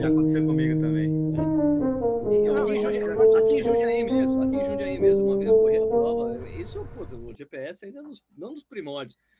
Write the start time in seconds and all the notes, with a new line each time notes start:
0.00 D#3
1.37 D#4
1.57 D4
1.80 C4
2.01 A#3
2.24 G#3
3.15 A3
3.64 A#3
4.09 C4
4.52 C#4
5.00 G3
5.45 A3
5.90 A#3